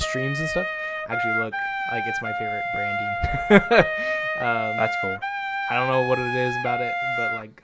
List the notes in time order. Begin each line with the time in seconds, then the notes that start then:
0.00 D#5
1.10 F5
1.51 G5
2.23 F5
3.71 D#5
4.43 F5
5.21 G5
5.91 G#5
6.65 F5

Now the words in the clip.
streams and stuff actually look like it's my favorite branding. um, That's cool. I don't know what it is about it, but like